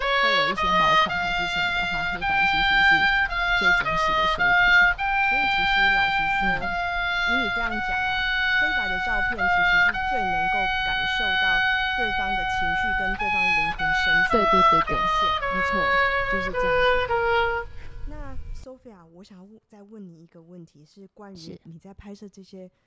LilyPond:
\new Staff \with { instrumentName = "oboe" } { \time 4/4 \tempo 4 = 109 cis''4 dis''4 f''2 | g''2 f''4 dis''4 | f''4 g''2. | f''2 fis''2~ |
fis''4 f''4 fis''2~ | fis''1 | gis''4 fis''4 e''4 dis''4 | cis''2 b'4 ais'4 | }